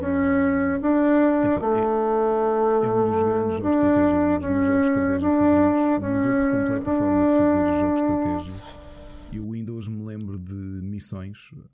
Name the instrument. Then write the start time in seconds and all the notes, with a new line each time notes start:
bassoon
0.00 C#4
0.81 D4
1.60 A3
3.61 D4
4.40 C#4
5.20 D4
6.00 C#4
6.84 D4